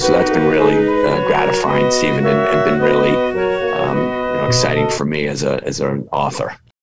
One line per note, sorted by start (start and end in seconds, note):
0.00 0.27 B3
0.00 1.09 D#4
0.00 0.55 F#4
0.00 1.11 B4
0.30 0.56 A#3
0.55 1.10 G#3
0.55 0.83 G#4
0.85 1.38 B4
1.09 1.65 F#3
1.09 4.98 F#4
1.09 1.66 C#5
1.38 1.64 A#4
1.64 2.20 B3
1.64 2.19 B4
1.64 2.22 D#5
2.21 2.76 A#3
2.21 2.77 C#5
2.21 2.78 E5
2.78 3.33 B3
2.78 3.32 B4
2.78 3.33 D#5
3.32 3.60 F#3
3.32 3.60 A#4
3.32 3.91 C#5
3.60 3.88 A#3
3.60 3.87 C#5
3.87 4.43 B3
3.87 4.71 B4
3.87 4.98 D#5
4.46 4.98 B2
4.73 4.98 A4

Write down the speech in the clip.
So that's been really uh, gratifying, Steven, and, and been really um, you know exciting for me as a as an author.